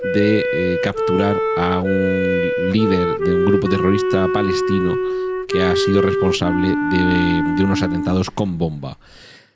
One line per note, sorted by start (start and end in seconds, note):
0.00 0.91 B4
0.94 1.82 A4
1.82 2.73 B4
2.76 3.19 A4
3.19 3.62 G4
3.62 5.44 F#4
5.48 6.39 G4
6.39 8.21 D4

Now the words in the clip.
de eh, capturar a un líder de un grupo terrorista palestino que ha sido responsable de, unos atentados con bomba.